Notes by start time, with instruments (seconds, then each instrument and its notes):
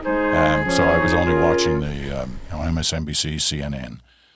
0.00 clarinet D#4, oboe G#4, flute C5
0.06 bassoon G#3
0.64 bassoon F3, clarinet C#4, flute C#5
0.94 clarinet D#4
1.22 bassoon C#3, clarinet F4, flute A#4